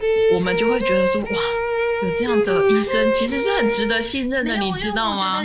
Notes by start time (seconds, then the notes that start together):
0.00 A4
0.44 A#4
0.80 C5
1.25 A#4
2.26 G#4
2.47 G4
2.87 C5
3.30 A#4